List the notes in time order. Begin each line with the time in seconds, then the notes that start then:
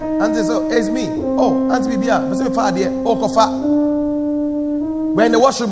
0.00 D#4
1.20 C4
3.61 D4
4.80 D#4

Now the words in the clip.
Auntie says, oh, eh, it's me. Oh, Auntie Bibia. Oh, kofa. We're in the washroom.